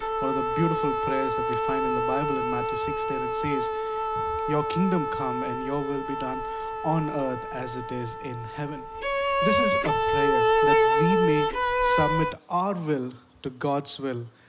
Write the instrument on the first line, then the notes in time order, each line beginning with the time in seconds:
violin
0.00 A4
9.02 C#5
9.86 A4
11.53 B4